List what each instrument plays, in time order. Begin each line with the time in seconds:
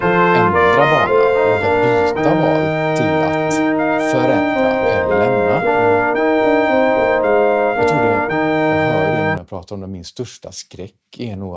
0.00 tuba F3, trombone F4, horn A4, trumpet C5
0.50 tuba A#3, horn A#4, trumpet D5
0.79 trumpet D#5
1.06 tuba A3, horn C5, trumpet F5
1.35 trombone D#4
1.61 tuba A#3, trombone D4, horn A#4
2.15 tuba D#3, trombone D#4, trumpet G5
3.48 tuba D#4
3.78 trumpet F5
3.99 trumpet G5
4.27 tuba D4
4.53 tuba C4, horn C5
4.81 tuba A#3
5.06 tuba G#3, trumpet F5
5.61 tuba A#3, trombone D4, horn A#4
6.13 tuba D#4, trombone D#4, trumpet G5
6.43 tuba D4
6.68 tuba C4, horn C5
6.97 tuba A#3
7.22 tuba G#3, trumpet F5
7.75 tuba A#3, trombone D4, horn A#4
8.28 tuba D#3, trombone D#4, trumpet G5